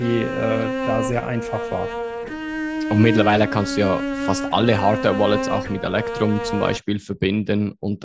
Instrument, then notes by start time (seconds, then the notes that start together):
cello
0.00 C4
1.14 A#3
2.27 D#4
3.39 C#4
4.51 C4
5.66 A#3